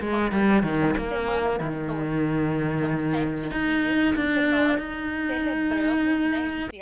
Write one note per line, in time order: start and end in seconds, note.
0.00 0.31 G#3
0.31 0.62 G3
0.62 0.94 D#3
0.97 1.60 A#3
1.60 3.51 D#3
3.51 4.15 D#4
4.15 4.78 D4
4.78 6.69 D#4